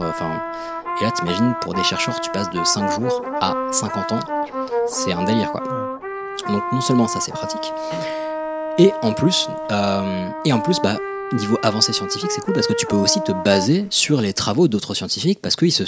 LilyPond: \new Staff \with { instrumentName = "trombone" } { \time 4/4 \tempo 4 = 140 e'2 f'4 e'4 | f'8 e'4. f'8 d'8 b8 c'16 d'16 | c'4 e'4 d'8 c'8 ais8 c'8 | d'4 c'4 g'4 f'4~ |
f'4 dis'2.~ | dis'1~ | dis'8 d'4 g'2~ g'8~ | g'8 gis'8 ais'4 dis'4. d'8 | }